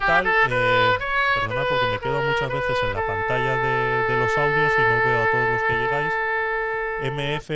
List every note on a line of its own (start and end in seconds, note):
0.00 0.22 G4
0.24 0.48 A4
0.50 0.99 B4
0.99 1.49 C#5
1.49 1.99 B4
2.01 2.48 A#4
2.48 2.95 B4
2.95 7.42 A4